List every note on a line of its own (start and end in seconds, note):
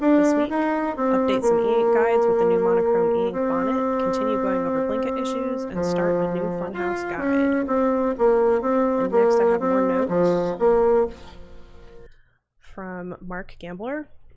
0.00 0.48 D4
0.49 0.96 D#4
0.96 1.41 C4
1.41 3.32 A#3
3.32 5.72 C4
5.74 6.70 F3
6.74 7.17 F4
7.17 7.65 C#4
7.66 8.14 C4
8.18 8.61 A#3
8.61 9.09 C4
9.11 9.59 A#3
9.59 10.07 C4
10.08 10.56 F3
10.59 11.07 A#3